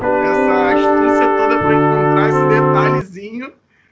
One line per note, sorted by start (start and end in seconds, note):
0.00 0.35 B3
0.00 2.31 D4
0.00 1.62 G4
0.00 0.70 B4
0.35 0.70 C4
0.70 1.59 D4
0.70 3.01 A4
1.60 3.01 D3
1.60 3.01 F#4
2.31 3.01 C4